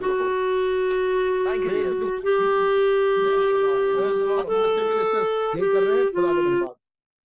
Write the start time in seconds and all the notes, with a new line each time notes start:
0.01 F#4
2.22 G4
4.46 A4
5.58 G4
6.12 F4